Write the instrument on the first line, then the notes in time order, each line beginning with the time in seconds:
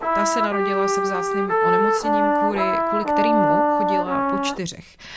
trombone
0.01 E4
0.51 G4
1.49 A4
2.02 D4
2.56 E4
3.05 D4
4.06 C#4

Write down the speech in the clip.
Ta se narodila se vzácným onemocněním, kvůli, kvůli kterému chodila po čtyřech.